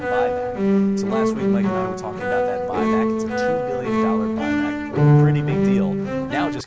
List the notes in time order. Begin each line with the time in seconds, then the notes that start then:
0.00 B3
0.55 G3
1.10 A3
1.38 G3
1.64 F#3
2.18 B3
2.76 A3
3.29 B3
3.85 A3
4.38 D4
4.96 D3
5.50 G3
6.05 C4
6.30 D4